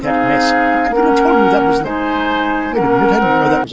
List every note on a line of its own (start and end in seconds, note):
0.00 0.90 C4
0.00 0.92 D#4
0.00 0.95 G#4
0.00 0.93 F5
0.90 1.81 A#3
0.90 1.83 C#4
0.90 1.84 A#4
0.90 1.84 F#5
1.83 2.73 G#3
1.83 2.74 D#4
1.83 2.75 C5
1.83 2.75 G#5
2.73 3.18 A#3
2.73 3.20 C#4
2.73 3.64 A#4
2.73 3.64 F#5
3.20 3.64 C4
3.20 3.64 D#4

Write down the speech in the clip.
that mess. I could have told you that was the. Wait a minute, I didn't know that was